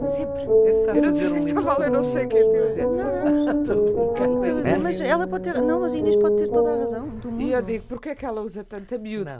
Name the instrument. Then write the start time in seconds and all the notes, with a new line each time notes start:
tuba
0.00 C#4
0.47 A3
0.92 D4
1.62 C#4
1.85 B3
2.30 A3
2.78 B3
3.03 C#4
3.20 D4
3.70 G#3
3.96 A#3
4.17 B3
4.64 F#3
5.53 B3
6.00 G#3
6.51 A#3